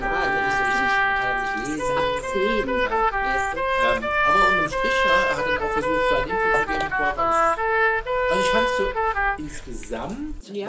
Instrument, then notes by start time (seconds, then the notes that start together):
oboe
0.00 G4
1.78 B4
2.21 C5
2.66 B4
2.90 A4
3.11 G4
3.55 C5
4.01 D5
4.71 C5
5.36 B4
5.59 A4
5.81 B4
6.28 A4
6.67 G4
6.90 F#4
7.17 E4
7.56 A4
8.05 B4
8.95 A4
9.14 G4